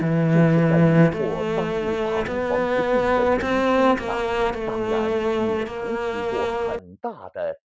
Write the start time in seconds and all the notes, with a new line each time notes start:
0.00 E3
1.12 A3
2.26 B3
3.41 C4
3.98 A#3
4.53 A3
5.66 A#3